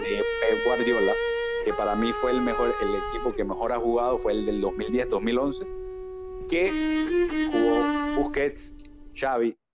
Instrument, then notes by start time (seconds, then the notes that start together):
viola
0.00 A#4
1.68 G#4
3.35 F#4
6.66 D#4
7.08 F4
7.30 D#4
7.50 D4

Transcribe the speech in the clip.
de Pep Guardiola, que para mí fue el mejor, el equipo que mejor ha jugado fue el del 2010-2011, que jugó Busquets, Xavi